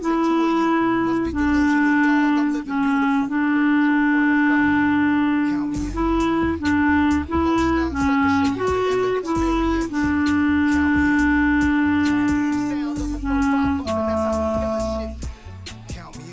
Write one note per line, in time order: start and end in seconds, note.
0.00 1.32 E4
1.32 2.63 D4
2.66 3.28 C#4
3.28 5.92 D4
5.92 6.58 E4
6.58 7.24 D4
7.28 7.90 E4
7.90 8.55 C#4
8.55 9.21 F#4
9.22 9.88 E4
9.89 13.19 D4
13.19 13.83 C#4
13.83 15.14 A3